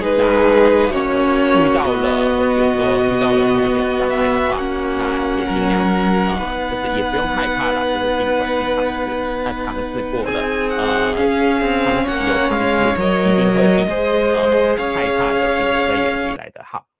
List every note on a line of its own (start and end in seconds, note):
0.00 0.89 G#3
0.00 0.91 D#4
0.00 0.90 G#4
0.00 0.92 B4
0.89 1.80 A#3
0.89 1.83 C#4
0.89 5.45 F#4
0.89 1.83 C#5
1.84 4.57 B3
1.84 2.74 B3
1.84 4.09 D#5
2.74 3.65 B2
3.67 4.55 B3
4.09 4.55 E5
4.55 5.45 A#3
4.55 6.34 C#4
4.55 10.25 F#5
5.45 6.39 F#3
5.45 6.36 A#4
6.34 10.23 B3
6.34 11.11 D#4
6.34 10.24 B4
10.23 11.14 C4
10.23 12.03 G#4
10.23 10.69 G#5
10.69 11.14 F#5
11.16 12.98 C#4
11.16 11.60 C#4
11.16 12.07 F5
11.60 12.06 C4
12.03 12.49 A#3
12.03 13.84 C#5
12.03 12.50 F#5
12.49 12.95 G#3
12.49 12.96 F5
12.96 13.86 F#3
12.96 13.88 A#4
12.96 14.76 D#5
13.86 14.77 G#3
13.86 16.36 G#4
13.86 14.78 C5
14.76 16.36 C#4
14.76 16.36 C#5
14.76 16.35 F5